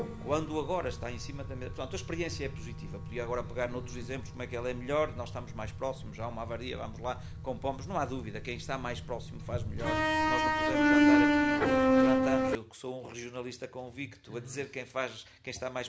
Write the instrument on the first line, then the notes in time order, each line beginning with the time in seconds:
double bass
0.00 D#3
9.84 D#4
10.72 D4
11.64 C4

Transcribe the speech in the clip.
quando agora está em cima da mesa. Portanto, a experiência é positiva. Podia agora pegar noutros exemplos como é que ela é melhor, nós estamos mais próximos, há uma avaria, vamos lá, compomos, não há dúvida, quem está mais próximo faz melhor. Nós não podemos andar aqui durante anos, eu que sou um regionalista convicto, a dizer quem faz, quem está mais